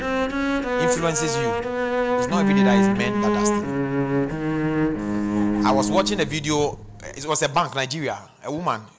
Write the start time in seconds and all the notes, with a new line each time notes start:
0.00 C4
0.30 C#4
0.63 B3
0.99 A#3
1.63 B3
2.30 G3
2.96 G#3
3.62 C#3
4.29 D#3
4.95 G#2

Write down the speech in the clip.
influences you, it's not every day that is men that are stealing. I was watching a video, it was a bank, Nigeria, a woman,